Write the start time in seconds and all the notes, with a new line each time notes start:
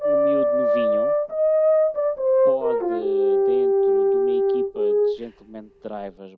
0.00 D5
1.29 D#5
1.94 D5
2.17 C5
2.61 A#4
2.81 F4
3.01 G4
4.74 G#4